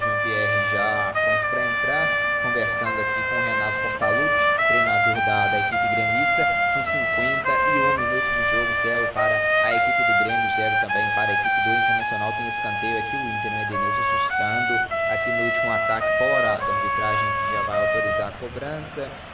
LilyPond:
\new Staff \with { instrumentName = "trumpet" } { \time 4/4 \tempo 4 = 105 d''2 dis''8 d''4.~ | d''4 c''2 d''4 | e''8 f''8 g''4 f''2 | e''4 c''4 d''2 |
dis''4 f''4 g''4 gis''4 | g''4 gis''2. | cis''4 fis''4 e''2 | dis''4 cis''2 dis''4 | }